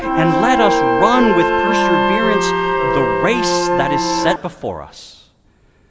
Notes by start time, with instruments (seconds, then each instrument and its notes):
0.00 bassoon C4, clarinet E4, oboe C5, flute G5
0.57 bassoon A#3
1.10 bassoon A3, clarinet F4, flute A5
1.63 bassoon G3
2.20 bassoon F3, clarinet G4, flute A#5
2.75 bassoon E3
3.28 bassoon F3, clarinet F4, flute A5
3.84 clarinet E4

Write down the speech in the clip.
and let us run with perseverance the race that is set before us.